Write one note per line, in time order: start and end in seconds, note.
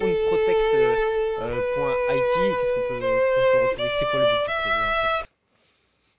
0.00 1.50 A4
1.51 3.00 B4
3.00 3.75 C5
3.78 4.47 D5
4.47 5.22 E5